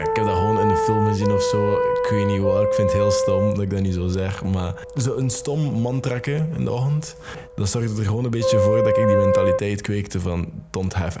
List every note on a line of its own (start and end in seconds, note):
0.01 1.19 A4
1.19 2.39 B4
2.42 3.60 C5
3.60 8.39 B4
8.39 9.59 C5